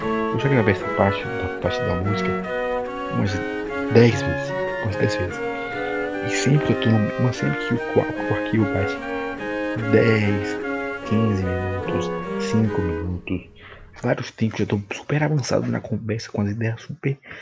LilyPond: <<
  \new Staff \with { instrumentName = "trumpet" } { \time 4/4 \tempo 4 = 147 cis''4 dis''4 e''4 fis''4 | dis''4 e''4 dis''4 cis''4 | fis''4 f''8 fis''8 gis''4 ais''4 | gis''4 f''2 g''4 |
dis''2 f''4 g''4 | gis''4 f''4 g''4 gis''4 | f''4 fis''16 gis''16 fis''8 f''4 cis''4 | dis''4 cis''2 b'4 | }
  \new Staff \with { instrumentName = "horn" } { \time 4/4 a'2 b'4 fis'4~ | fis'1 | gis'2 cis''2 | c''4 ais'4 gis'4 g'4~ |
g'4 c''4 ais'2 | c''4 gis'4 ais'4 c''4 | gis'2. fis'4~ | fis'4 gis'4 ais'4 gis'4 | }
  \new Staff \with { instrumentName = "cello" } { \time 4/4 e'4 fis'4 e'8 d'8 cis'4 | b4 fis4 b4 cis'4 | dis'4 cis'8 dis'8 f'4 fis'8 f'8 | dis'4 cis'4 d'2 |
dis'8 f'8 g'4 f'4 dis'4~ | dis'4 cis'2 dis'4 | cis'4 dis'4 cis'2 | b2 ais4 dis'4 | }
  \new Staff \with { instrumentName = "double bass" } { \time 4/4 a4 gis8 fis8 gis4 ais4 | b4 ais4 b2 | c'4 cis'4 cis4 fis4 | gis4 ais4 b2 |
c'2 d'4 dis'4 | gis4 cis'8 b8 ais4 gis4 | cis'4 c'4 cis'4 ais4 | b4 f4 g4 gis4 | }
>>